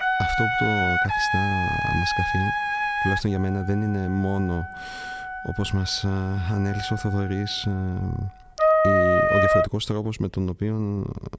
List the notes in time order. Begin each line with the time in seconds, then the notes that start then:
0.00 F#5
1.08 G#5
3.21 F#5
8.58 D#5